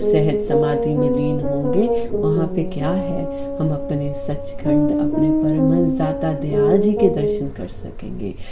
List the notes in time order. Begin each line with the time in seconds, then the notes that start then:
0.00 G#3
0.49 A#3
0.95 B3
1.42 C#4
1.62 B3
1.85 A#3
2.11 G#3
2.33 F#3
2.79 C#4
4.64 D4
5.12 D#4
5.56 C4
6.00 C#4
6.50 G#3
6.96 A#3
7.16 G#3